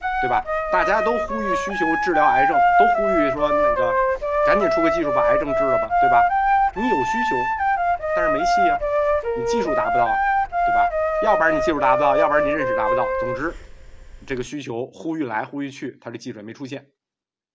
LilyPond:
\new Staff \with { instrumentName = "flute" } { \time 4/4 \tempo 4 = 143 fis''4 dis''2 cis''4 | gis''4 g''4 f''4 e''4 | d''4 c''4 d''4 e''4 | d''4 e''4 f''4 g''4 |
a''2 g''8 f''8 dis''4 | f''4 d''4 ais'4 dis''8 f''8 | g''4 f''4 dis''2 | d''2 c''2 | }